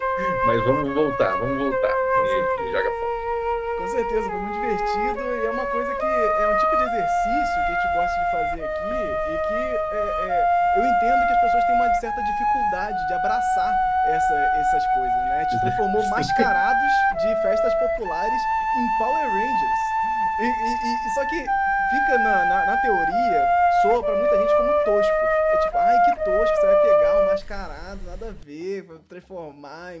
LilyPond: \new Staff \with { instrumentName = "flute" } { \time 4/4 \tempo 4 = 70 c''4 cis''4 c''4 ais'4~ | ais'4 gis'4 cis''4 dis''4 | f''2 dis''2 | f''2 gis''4 fis''4~ |
fis''2. g''4 | e''4 a''2.~ | a''4 g''2 f''4 | d''4 dis''4 f''8 dis''8 d''4 | }